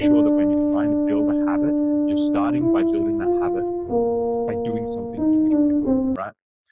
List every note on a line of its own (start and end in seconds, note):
0.00 2.60 D4
2.60 3.22 E4
3.22 3.87 F4
3.89 5.17 A#3
5.17 5.50 D#4
5.50 5.83 D4
5.85 6.16 C4